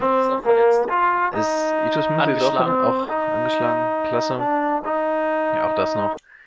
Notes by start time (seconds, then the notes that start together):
0.00 C4
0.44 A#3
0.88 F4
1.33 D#4
2.63 C4
3.08 D#4
4.38 D4
4.84 D#4